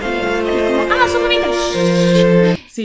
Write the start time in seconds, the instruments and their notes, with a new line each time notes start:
0.00 cello A3, viola F4, violin C5 F5
0.44 violin D#5
0.88 cello A#3, violin D5
1.31 violin A#4
1.73 cello F3, violin C5
2.13 violin A4
2.39 viola D#4